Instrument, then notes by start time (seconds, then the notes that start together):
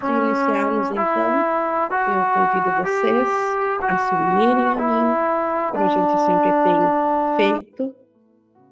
trombone
0.01 C#4
0.95 E4
1.90 F#4
2.84 G4
3.81 F#4
4.78 E4
5.74 D4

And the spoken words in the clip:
de iniciarmos, então, eu convido vocês a se unirem a mim, como a gente sempre tem feito,